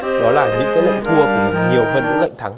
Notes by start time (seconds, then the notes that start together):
0.00 C4 G4 C5 D#5
0.23 A#3
0.52 G#3 G#4
0.78 G3
1.02 G#3 D4 A#4 F5
1.26 G3
1.52 F3 D#4 G5
1.76 D#3
2.02 D4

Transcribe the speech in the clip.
Đó là những cái lệnh thua của mình nhiều hơn những lệnh thắng.